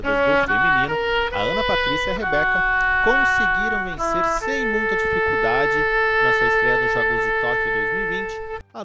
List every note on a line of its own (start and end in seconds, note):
0.03 0.47 C#4
0.47 0.87 F#4
0.87 1.31 A#4
1.31 2.19 B4
2.21 3.97 F#4
3.97 4.40 E4
4.40 8.59 A4